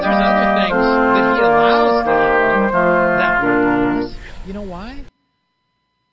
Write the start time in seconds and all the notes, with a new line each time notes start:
0.00 G3 A#3 G4 D#5
0.69 A3 C4 F4 C5
1.35 A#3 D5
2.04 D#3 G4 C5
2.38 A3
2.54 G3
2.72 F3 A3 F4
3.40 A#2 D4 A#4